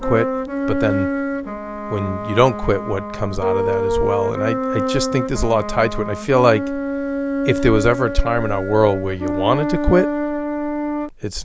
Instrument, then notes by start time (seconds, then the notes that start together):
bassoon
0.00 C4
0.46 C#4
1.45 G#3
3.39 A#3
4.33 C4
5.33 G#3
6.27 C#4
9.18 D4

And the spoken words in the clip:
quit, but then when you don't quit, what comes out of that as well. And I, I just think there's a lot tied to it. And I feel like if there was ever a time in our world where you wanted to quit, it's